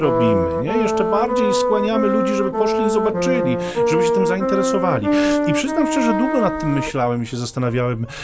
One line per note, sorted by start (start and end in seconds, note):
0.00 0.62 E3
0.66 1.26 A3
1.26 1.89 B3
1.91 2.51 C4
2.51 3.12 A3
3.12 3.74 F3
3.74 4.36 A#3
4.38 5.01 C4
5.01 5.64 D4
5.65 6.90 D#4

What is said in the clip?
robimy, nie? Jeszcze bardziej skłaniamy ludzi, żeby poszli i zobaczyli, żeby się tym zainteresowali. I przyznam szczerze, długo nad tym myślałem i się zastanawiałem.